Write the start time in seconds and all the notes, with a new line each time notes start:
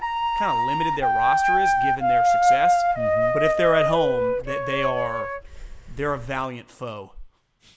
0.00 A#5
1.00 G5
1.99 F5
2.95 D#5
3.93 B4
4.45 C#5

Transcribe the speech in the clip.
kind of limited their roster is given their success. Mm-hmm. But if they're at home, they, they are they're a valiant foe,